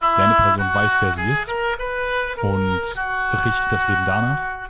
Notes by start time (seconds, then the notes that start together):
0.01 E4
0.58 F#4
1.17 G#4
1.47 A#4
1.79 B4
2.37 A#4
2.95 F#4